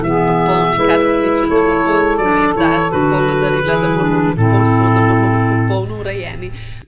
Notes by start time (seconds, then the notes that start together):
0.00 E3 B3 G#4 E5
0.75 G#3 E4 B4
1.47 A3 A4 C#5
1.85 G#3
2.17 F#3 D4 D5
2.54 E3 E4 C#5
2.90 D3 F#4 B4
3.61 E3 E4 G#4
3.98 D4
4.35 A2 C4 E4 A4